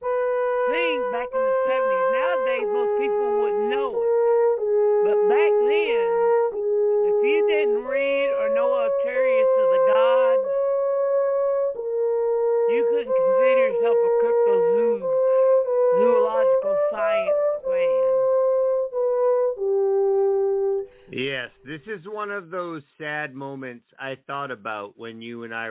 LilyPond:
\new Staff \with { instrumentName = "horn" } { \time 4/4 \tempo 4 = 92 b'2 c''2 | gis'2 ais'4 gis'4~ | gis'4 ais'4 gis'2 | cis''2 c''2 |
cis''2 ais'2 | c''4 ais'2 c''4 | b'4 c''8 d''8 e''8 d''8 c''4~ | c''4 b'4 g'2 | }